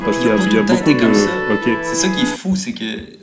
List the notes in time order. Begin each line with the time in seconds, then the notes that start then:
0.00 E3 E4 G#4 B4
0.79 D3 F#4 A4
1.59 E3 E4
1.97 G#4
2.15 D4